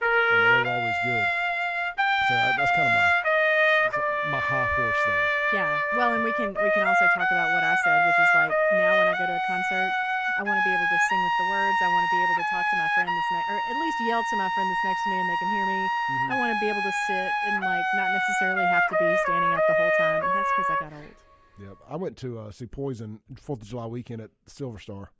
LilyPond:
\new Staff \with { instrumentName = "trumpet" } { \time 4/4 \tempo 4 = 92 ais'4 f''2 g''4 | f''4 dis''4 d''2~ | d''2 dis''8 f''8 fis''4 | f''4 dis''4 fis''2 |
gis''4 ais''2 gis''4 | ais''1~ | ais''4 gis''2 fis''4~ | fis''8 f''8 dis''8 cis''8 dis''4 cis''4 | }